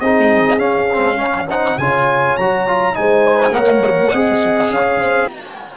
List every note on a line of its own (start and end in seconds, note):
0.00 0.57 C4
0.00 0.58 D#4
0.00 1.18 G#4
0.00 0.59 D#5
0.57 1.75 C#4
0.57 0.88 C#4
0.57 1.47 F5
0.93 1.16 C4
1.16 1.45 C#4
1.16 1.47 C#5
1.49 1.79 D#4
1.49 1.78 C5
1.49 1.78 F#5
1.77 2.36 C#3
1.77 2.39 F4
1.77 2.97 C#5
1.77 2.37 G#5
2.37 2.97 F#3
2.37 2.67 F#4
2.37 2.95 A#5
2.67 2.93 F4
2.93 3.56 G#3
2.93 3.52 D#4
2.93 3.55 C5
2.93 3.54 G#5
3.52 4.13 A#3
3.52 4.11 A#4
3.52 4.13 C#5
3.52 4.71 F#5
4.13 4.70 C4
4.13 5.28 G#4
4.13 4.72 D#5
4.70 5.28 C#4
4.70 5.00 C#5
4.70 5.28 F5
5.00 5.28 C5